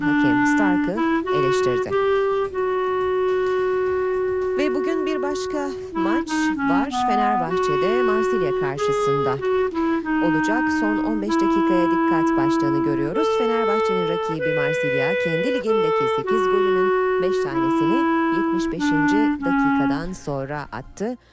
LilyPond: \new Staff \with { instrumentName = "clarinet" } { \time 4/4 \tempo 4 = 96 d'4. e'8 fis'4 g'4 | fis'1~ | fis'4. e'8 dis'8 cis'8 b4 | fis'2 gis'4 fis'8 e'8 |
dis'2 e'2~ | e'4 a'2 b'4~ | b'4 a'4 fis'2 | e'2 d'4 cis'4 | }